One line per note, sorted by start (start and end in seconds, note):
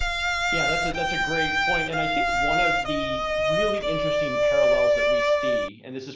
0.00 0.93 F5
0.94 1.89 G5
1.92 2.84 F5
2.84 3.80 D#5
3.81 5.68 D5